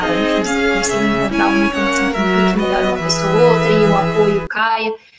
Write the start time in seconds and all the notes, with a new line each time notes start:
0.00 C4 D#4 G#4 D#5
0.45 C#4 F5
0.89 C#3 E5
1.29 C#4 E4 C#5 G#5
1.70 A#3 C#4 F#5
2.11 F#3 F#4 A#4 E5
2.55 B3 B4 D#5
2.96 E3 G#4 E5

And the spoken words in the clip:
enfim, consiga encontrar alguma informação que implique melhor uma pessoa ou outra e o apoio caia